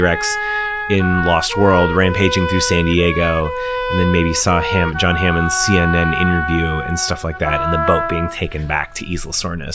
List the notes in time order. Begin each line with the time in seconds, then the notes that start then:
0.00 G#4
0.98 F#4
1.49 A#4
2.00 B4
2.96 C#5
3.43 B4
4.46 A#4
4.92 F#4
7.41 E4